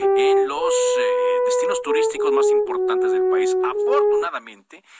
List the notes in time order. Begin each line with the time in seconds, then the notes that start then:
0.00 G4
0.56 B4
1.86 A4
2.14 G#4
2.65 F#4
3.71 G#4